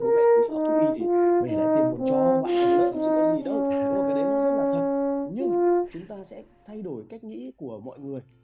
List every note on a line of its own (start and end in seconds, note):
0.00 0.48 A#4
0.48 0.97 D#4
0.99 1.46 F4
1.46 1.95 D#4
1.98 2.43 C4
2.43 2.92 F4
2.92 3.39 D#4
3.39 5.34 C#4
5.39 5.88 F4